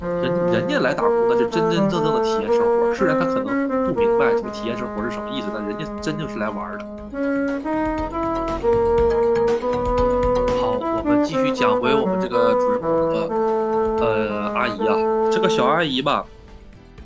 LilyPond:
\new Staff \with { instrumentName = "bassoon" } { \time 4/4 \tempo 4 = 122 f2 ais4 a8 g8 | a4 ais4 c'4 cis'8 c'8 | ais4 gis2.~ | gis2~ gis8 cis'4 dis'8~ |
dis'8 e'4 ais2 b8~ | b2 e'8 d'8 c'8 b8 | a8 fis8 b4 e4 a4~ | a4 gis4 a2 | }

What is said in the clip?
人人家来打工的是真真正正的体验生活，虽然他可能不明白这个体验生活是什么意思，但人家真正是来玩的。好，我们继续讲回我们这个主人公这个呃阿姨啊，这个小阿姨吧，